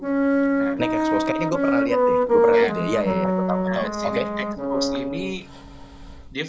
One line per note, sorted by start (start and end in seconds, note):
0.00 0.76 C#4
0.78 1.52 D#4
1.52 1.88 C#4
1.88 2.26 B3
2.28 2.65 A#3
2.65 3.03 G#3
3.04 3.80 F#3
3.80 4.55 G#3
4.55 5.31 C#3